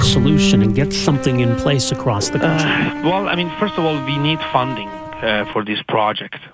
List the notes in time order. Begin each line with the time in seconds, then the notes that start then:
0.02 G3
1.09 C4
2.23 D4
3.34 D#4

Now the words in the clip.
solution and get something in place across the country? Uh, well, I mean, first of all, we need funding uh, for this project.